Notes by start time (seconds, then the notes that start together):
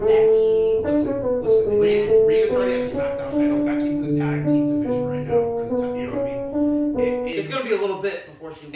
0.00 A3
0.84 D4
1.05 C#4
1.22 B3
1.43 A3
1.65 G#3
2.07 A3
2.49 B3
2.93 C#4
3.32 D4
4.03 D3
4.44 D4
4.84 B3
5.29 A#3
5.69 B3
6.12 C#4
6.52 D4
6.95 B3